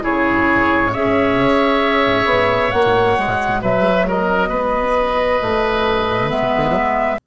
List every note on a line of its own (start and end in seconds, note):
0.00 0.95 C#3
0.00 0.90 E4
0.00 0.91 G#4
0.00 0.93 C#5
0.91 2.25 C#4
0.91 2.72 G#4
0.91 3.60 C#5
0.91 2.71 E5
2.25 2.70 B3
2.71 3.18 A#3
2.71 6.26 F#4
2.71 3.60 F#5
3.18 3.62 G#3
3.61 4.50 F#3
3.61 4.06 B4
3.61 4.07 E5
4.07 4.48 A#4
4.07 6.29 D#5
4.48 5.39 B3
4.48 7.17 B4
5.41 6.31 A3
6.26 7.18 G#3
6.26 7.16 B3
6.26 7.18 E5